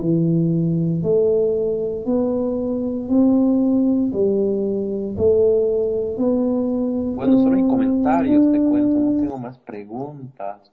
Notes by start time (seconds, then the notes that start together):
0.00 E3
1.03 A3
2.05 B3
3.08 C4
4.12 G3
5.17 A3
6.17 B3
7.24 C4
8.26 D4